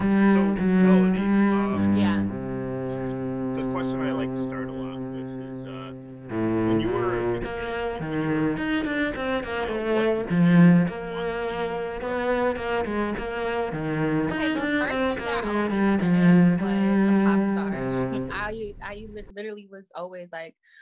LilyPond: \new Staff \with { instrumentName = "cello" } { \time 4/4 \tempo 4 = 105 g4 fis4 g4 g,4 | c1~ | c2. a,4 | ais,4 ais4 dis4 dis'8 d'8 |
c'8 ais8 a4 f4 ais4~ | ais4 b4 ais8 gis8 ais4 | dis4 dis'8 d'8 c'8 ais8 gis8 g8 | f4 g2 c4 | }